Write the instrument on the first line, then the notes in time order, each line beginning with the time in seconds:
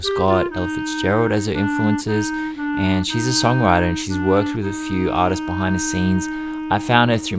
clarinet
0.03 G4
0.27 F4
0.49 D#4
1.51 D4
2.04 D#4
2.54 D4
3.06 D#4
4.07 D4
4.60 D#4